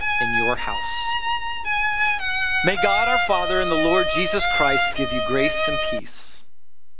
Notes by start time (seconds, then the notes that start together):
0.00 G#5
0.57 A#5
1.64 G#5
2.18 F#5
2.75 F5
3.29 D#5
4.38 F5
4.95 D#5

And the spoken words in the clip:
in your house. May God our Father and the Lord Jesus Christ give you grace and peace.